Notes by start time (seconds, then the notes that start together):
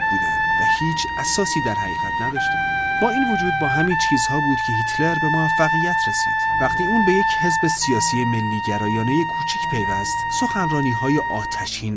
0.00 A5
0.77 A#5
2.35 G5
3.89 A5
7.80 A#5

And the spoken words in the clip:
بودند و هیچ اساسی در حقیقت نداشتند. با این وجود با همین چیزها بود که هیتلر به موفقیت رسید وقتی اون به یک حزب سیاسی ملی گرایانه کوچیک پیوست سخنرانی های آتشین